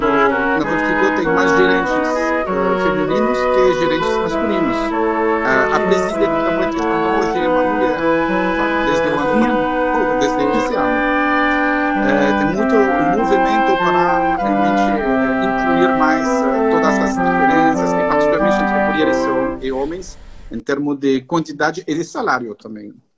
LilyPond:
<<
  \new Staff \with { instrumentName = "flute" } { \time 4/4 \tempo 4 = 98 gis'8 ais'8 b'4 cis''4 dis''4 | cis''4 dis''4 b'4 e''4 | cis''4 dis''4 e''4 fis''4~ | fis''4 gis''2 fis''4~ |
fis''4. g''2~ g''8~ | g''8 e''8 f''8 g''4 a''8 g''8 f''8~ | f''8 e''2.~ e''8 | g''4 d''2 c''4 | }
  \new Staff \with { instrumentName = "oboe" } { \time 4/4 e'8 fis'8 gis'4 fis'4. gis'8 | ais'4 b'2. | a'2 b'4 cis''4 | b'1~ |
b'4 c''8 d''2 b'8~ | b'8 g'4 c''2 b'8~ | b'8 g'2~ g'8 a'4 | g'4 a'4 g'2 | }
  \new Staff \with { instrumentName = "clarinet" } { \time 4/4 cis'4 dis'4 cis'4 dis'8 e'8 | fis'2. e'4~ | e'4 fis'4 e'2 | dis'4 e'2 dis'4~ |
dis'4. d'2~ d'8~ | d'8 c'8 d'8 e'4 f'8 e'8 d'8~ | d'8 c'2.~ c'8~ | c'2 b4 e'4 | }
  \new Staff \with { instrumentName = "bassoon" } { \time 4/4 cis'4 gis4 ais4 b4 | fis4 b4. a8 gis4 | a4 gis8 fis8 gis4 a4 | b4 e8 fis8 gis8 e8 b4~ |
b2.~ b8 g8~ | g8 c'2 f4 g8~ | g8 c4 c'4 b8 a8 g8 | f8 e8 f8 d8 g4 c4 | }
>>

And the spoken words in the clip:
na Vavclicô tem mais gerentes uh, femininos que gerentes masculinos. Uh, a presidente da Moët Chandon hoje é uma mulher, desde tá o ano passado, desde esse ano. É, tem muito um movimento para realmente é, incluir mais uh, todas as diferenças, e particularmente entre mulheres e homens, em termos de quantidade e de salário também.